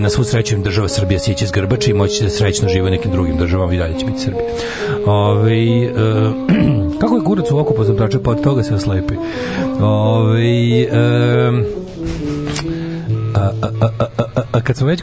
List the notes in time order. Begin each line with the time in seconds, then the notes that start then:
0.00 G#3
0.88 C#4
1.74 G#3
2.63 A#3
3.06 C4
3.50 C#4
3.92 C4
4.32 A#3
4.77 G#3
5.24 A#3
5.66 B3
6.12 C4
6.52 D4
6.94 D#4
7.39 A#3
7.62 A3
7.82 G3
8.27 D4
9.15 E4
9.33 B3
9.56 C4
10.02 B3
10.42 C#4
10.69 A3
10.88 D4
11.30 A3
11.51 G#3
11.74 F#3
11.96 E3
12.17 D3
12.61 E3
13.06 A2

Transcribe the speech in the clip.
na svu sreću im država Srbija sići s grbače i moći da srećno žive u nekim drugim državama i dalje će biti Srbija. Ove, e, kako je kurac u oku posmatrača, pa od toga se oslepi. Ove, e, A, a, a, a, a, a kad smo već